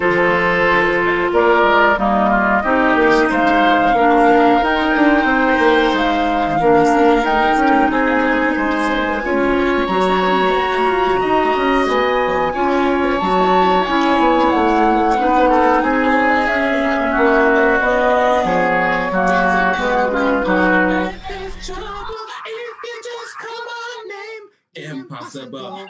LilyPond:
<<
  \new Staff \with { instrumentName = "flute" } { \time 4/4 \tempo 4 = 91 c''2 d''4 dis''4~ | dis''4 f''2 g''4~ | g''4 f''2 g''4 | gis''2. ais''4~ |
ais''2 gis''2 | a''4 gis''4 fis''2 | gis''4 e''2 dis''4 | cis''2 b'2 | }
  \new Staff \with { instrumentName = "oboe" } { \time 4/4 a'2 ais'4 dis'8 f'8 | g'4 c''4 ais'2 | c''2 ais'2 | gis'4 c''4 cis''2~ |
cis''4 dis''2 cis''4~ | cis''2. b'8 a'8 | gis'2 fis'2 | gis'4 fis'4. f'8 fis'4 | }
  \new Staff \with { instrumentName = "clarinet" } { \time 4/4 f'2. ais4 | dis'2 d'4 dis'4~ | dis'2 d'4 dis'4~ | dis'2 f'4 fis'4~ |
fis'2. f'4 | fis'4 e'2 dis'4~ | dis'4 cis'2 b4~ | b4 ais4 b8 cis'8 dis'4 | }
  \new Staff \with { instrumentName = "bassoon" } { \time 4/4 f2 ais8 gis8 g4 | c'8 ais8 gis4 ais4 dis'8 d'8 | c'8 ais8 gis4 ais4 dis'8 cis'8 | c'4 gis4 cis'4 fis4 |
fis'8 f'8 dis'8 cis'8 b4 cis'4 | fis4 cis'8 b8 a4 b4 | c'4 cis'4 ais4 b4 | f4 fis4 gis4 fis4 | }
>>